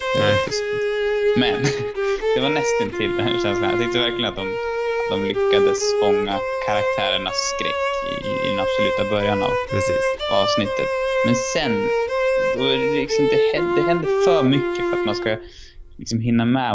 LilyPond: \new Staff \with { instrumentName = "violin" } { \time 4/4 \tempo 4 = 124 c''4 gis'2. | g'8 a'8 ais'4 f'2~ | f'4 ais'2 g'4 | gis'4 c''2 cis''4~ |
cis''4 c''2 b'4 | c''4 d''4 c''2 | ais'4 c''4 ais'4 a'4 | f'4 g'4 f'2 | }